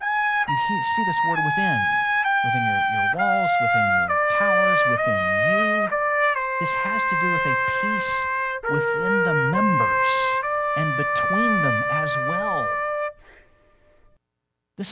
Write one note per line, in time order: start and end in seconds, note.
0.00 0.45 G#5
0.47 1.35 A#5
1.35 2.24 G#5
2.24 3.15 G5
3.18 4.08 F5
4.08 4.97 D5
4.97 5.88 D#5
5.90 6.35 D5
6.35 8.62 C5
8.63 9.53 A#4
9.53 10.42 C5
10.42 13.15 D5